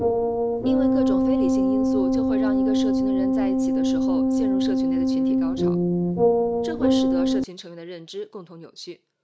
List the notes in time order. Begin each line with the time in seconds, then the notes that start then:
0.00 A#3
0.63 C4
5.58 F3
6.16 A#3
6.80 C4